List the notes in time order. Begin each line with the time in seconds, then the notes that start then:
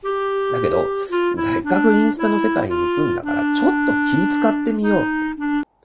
0.03 G4
1.09 F4
1.35 E4
1.62 D4
2.16 E4
2.67 F4
3.23 D4
4.80 D#4
5.37 D4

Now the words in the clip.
だけど、せっかくインスタの世界に行くんだから、ちょっと気使ってみようって